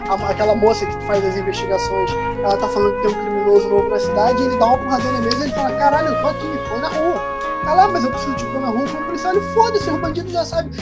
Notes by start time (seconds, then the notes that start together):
0.00 G#4
1.55 A#4
2.34 B4
3.11 G#4
3.53 A#4
3.89 B4
4.64 C#5
5.48 D#5
6.24 C#5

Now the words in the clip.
aquela moça que faz as investigações. Ela tá falando que tem um criminoso novo na cidade, e ele dá uma porradão na mesa e ele fala: caralho, eu tô aqui, foi na rua. Ah lá, mas eu preciso te pôr na rua como policial. Ele foda-se, o bandido já sabe.